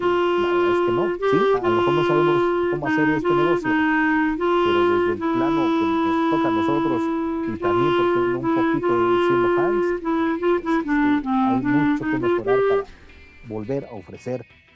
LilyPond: \new Staff \with { instrumentName = "clarinet" } { \time 4/4 \tempo 4 = 150 f'2. g'4 | f'2. dis'4 | f'4 dis'2 f'4~ | f'4 e'2.~ |
e'2. f'4~ | f'4 e'4 f'2~ | f'4 e'4 f'8 e'8 d'4 | c'4 d'4 dis'8 f'8 g'4 | }